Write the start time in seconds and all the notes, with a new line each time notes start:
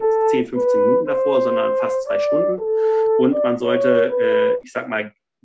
0.00 A4
0.54 B4
1.05 C5
2.06 D5
2.58 A4
3.32 D5
3.61 C#5
4.08 B4